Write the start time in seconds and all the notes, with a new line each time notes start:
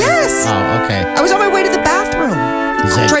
0.00 C4 E4 G4 E5
0.45 A4 F#5
0.89 B3 D4 B4 G5
1.37 A3
1.85 B3
2.29 C#4 E4 A4 A5
2.72 D4 F#4